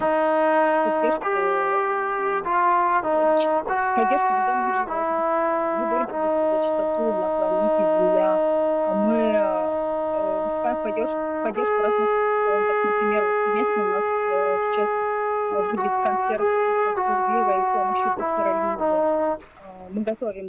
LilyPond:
\new Staff \with { instrumentName = "trombone" } { \time 4/4 \tempo 4 = 99 dis'2 g'2 | f'4 dis'4 fis'2 | e'2 dis'2~ | dis'1~ |
dis'2. gis'4~ | gis'1~ | gis'2 fis'4 gis'4 | fis'2 e'4 dis'4 | }